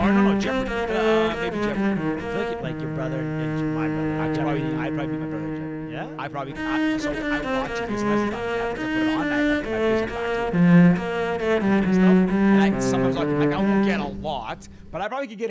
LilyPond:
\new Staff \with { instrumentName = "cello" } { \time 4/4 \tempo 4 = 137 g4 c'8 ais8 a4 ais8 gis8 | g8 dis8 ais4 dis2~ | dis1~ | dis2. dis'4 |
d'16 dis'16 d'8 c'8 ais8 gis4 ais4 | dis'4 d'4 a4 ais4 | f4 ais4 a8 g8 fis4 | g4 c4 d4 g4 | }